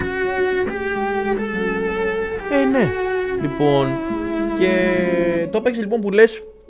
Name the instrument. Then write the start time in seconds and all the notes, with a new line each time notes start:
cello
0.00 F#4
0.69 G4
1.37 A4
2.39 G4
2.71 F#4
3.38 E4